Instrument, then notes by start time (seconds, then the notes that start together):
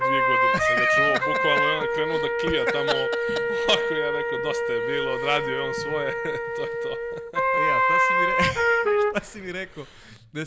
trumpet
0.00 C5
0.58 D#5
1.21 C5
1.79 A#4
7.35 C5
8.55 A#4
8.85 G#4